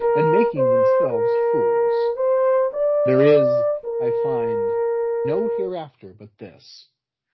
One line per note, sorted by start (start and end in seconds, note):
0.00 0.55 A#4
0.56 1.09 C5
1.09 2.16 A#4
2.16 2.70 C5
2.72 3.82 D5
3.83 5.73 A#4